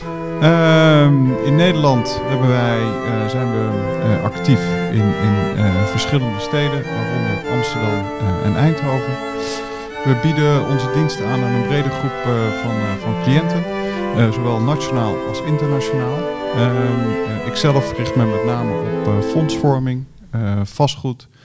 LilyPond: <<
  \new Staff \with { instrumentName = "violin" } { \time 4/4 \tempo 4 = 97 b'2 c''4 d''4 | e''2 c''4 f''4 | e''4 f''4 d''4 g''4 | f''4 e''2. |
fis''4 g''2 e''4 | f''8 e''8 d''2 c''4~ | c''2 d''4 e''4~ | e''8 d''8 c''4 b'8 a'4. | }
  \new Staff \with { instrumentName = "viola" } { \time 4/4 gis'2 a'4 g'4~ | g'2. a'4 | ais'4 c''4 ais'2 | a'8 gis'8 a'2.~ |
a'4 g'4 b'4 c''4~ | c''2 b'4 g'4~ | g'4 a'4. g'4 a'8 | b'4. a'8 gis'4 e'4 | }
  \new Staff \with { instrumentName = "saxophone" } { \time 4/4 e'2. d'4 | c'1 | g'4 c'4 d'4 cis'4 | d'2 cis'2 |
d'2 g'2 | c'4 a'4 g'8 f'8 e'4~ | e'2 d'4 c'4 | b8 e'4. d'8 c'4. | }
  \new Staff \with { instrumentName = "cello" } { \time 4/4 e2 a,4 b,4 | c2 e4 f4 | g4 a4 ais4 e4 | d4 a2. |
d'4 b4 g4 c'8 b8 | a8 g8 f4 g4 c4~ | c4 a4 b4 c'4 | gis4 a4 e4 a,4 | }
>>